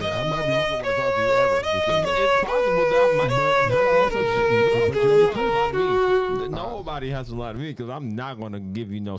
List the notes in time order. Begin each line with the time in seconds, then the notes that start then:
0.00 D#5
0.83 C#5
1.63 D#5
2.04 C#5
2.47 B4
3.28 C#5
3.69 B4
4.10 A#4
4.93 G#4
5.34 A#4
5.72 F#4